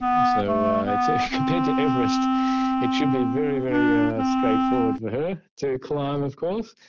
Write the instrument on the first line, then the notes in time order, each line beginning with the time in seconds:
clarinet
0.01 B3
0.45 A3
0.84 B3
1.30 C4
3.68 D4
4.15 C4